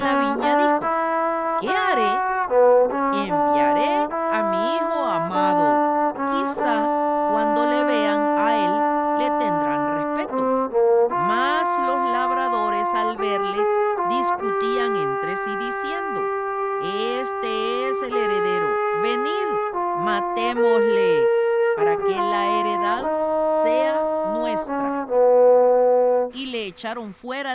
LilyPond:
\new Staff \with { instrumentName = "trombone" } { \time 4/4 \tempo 4 = 73 cis'8 d'8 e'4 fis'4 b8 cis'8 | d'4 e'4. d'4 cis'8 | d'1~ | d'8 c'8 ais8 f'2~ f'8 |
g'8 gis'8 f'8 g'2~ g'8~ | g'2 gis'2 | f'4 ais'4. gis'16 g'16 f'4 | dis'2 cis'8 b4. | }